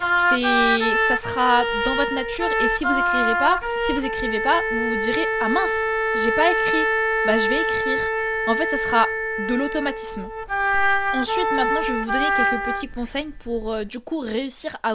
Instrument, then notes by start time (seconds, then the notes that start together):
oboe
0.00 F4
0.42 G4
0.79 A4
1.22 A#4
2.39 A4
2.82 F4
3.61 A#4
4.01 A4
10.48 G4
11.27 A4
12.07 G4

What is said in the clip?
C'est ça sera dans votre nature et si vous écrirez pas, si vous écrivez pas, vous vous direz ah mince j'ai pas écrit, bah je vais écrire. En fait ça sera de l'automatisme. Ensuite, maintenant, je vais vous donner quelques petits conseils pour euh, du coup réussir à